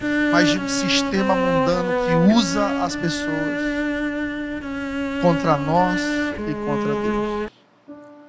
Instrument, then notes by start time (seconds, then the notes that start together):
cello
0.00 D4
0.56 C#4
1.15 C4
1.72 B3
2.32 C#4
2.89 D4
4.62 C#4
5.75 D4
6.36 G#3